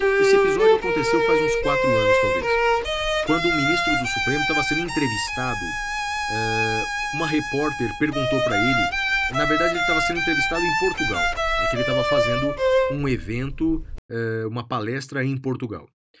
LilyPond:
\new Staff \with { instrumentName = "violin" } { \time 4/4 \tempo 4 = 148 g'4. a'8 ais'2 | c''2 ais'4 dis''4 | f''2 g''2 | ais''4 gis''2.~ |
gis''1 | dis''4 f''4 g''4 e''4 | f''4 g''4 a''4 g''8 f''8 | e''4 d''2 c''4 | }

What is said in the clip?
esse episódio aconteceu faz uns quatro anos talvez, quando um ministro do Supremo estava sendo entrevistado, uh, uma repórter perguntou para ele, na verdade ele estava sendo entrevistado em Portugal, é que ele estava fazendo um evento, uh, uma palestra em Portugal.